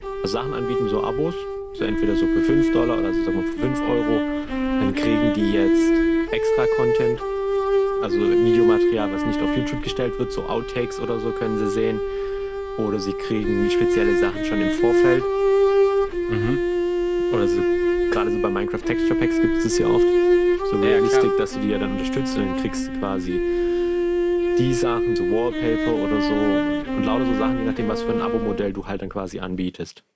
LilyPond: \new Staff \with { instrumentName = "viola" } { \time 4/4 \tempo 4 = 67 g'2 e'2 | d'4 c'8 d'8 e'4 a'4 | g'4 f'4 d'4 g'4~ | g'2. f'4 |
dis'8 f'8 g'4 f'2~ | f'4 e'4 f'4 g'4 | c'2 f'2~ | f'8 dis'8 d'4 c'4 ais4 | }